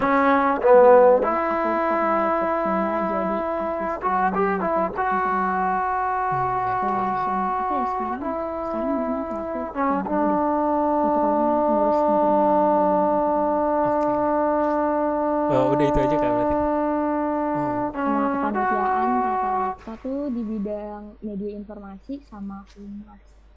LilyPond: \new Staff \with { instrumentName = "trombone" } { \time 4/4 \tempo 4 = 97 cis'4 b4 e'2~ | e'2~ e'8 fis'8 g'8 e'8 | fis'1~ | fis'4~ fis'16 e'2~ e'8 cis'16~ |
cis'16 d'2.~ d'8.~ | d'1~ | d'1~ | d'4 cis'4 fis'2 | }